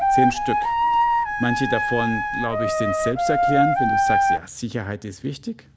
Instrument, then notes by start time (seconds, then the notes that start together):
flute
0.00 G5
0.34 G#5
0.63 A#5
1.24 G#5
2.49 D#5
3.15 F5
3.74 G5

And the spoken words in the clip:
Zehn Stück. Manche davon, glaube ich, sind selbsterklärend, wenn du sagst, ja, Sicherheit ist wichtig.